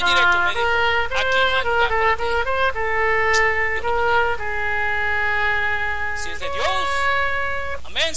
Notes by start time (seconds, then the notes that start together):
0.00 F4
0.54 A#4
1.10 C5
1.63 A#4
1.89 A4
2.18 A#4
2.45 C5
2.74 A4
3.83 A#4
4.38 G#4
6.40 C#5